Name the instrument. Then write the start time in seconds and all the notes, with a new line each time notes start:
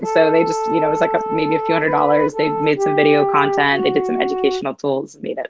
saxophone
0.00 A4
1.84 B4
2.31 A4
2.73 G4
3.69 F#4